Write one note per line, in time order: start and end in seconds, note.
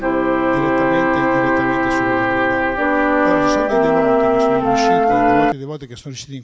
0.00 2.77 C3
0.00 2.76 E4
0.00 4.59 G4
0.00 2.77 C5
2.76 3.69 B3
2.76 3.68 D4
2.76 3.68 D5
3.68 4.61 A#3
3.68 5.08 C4
3.68 4.60 E5
4.59 5.52 A3
4.59 5.05 A4
4.59 5.52 F5
5.08 5.52 D4
5.08 5.52 B4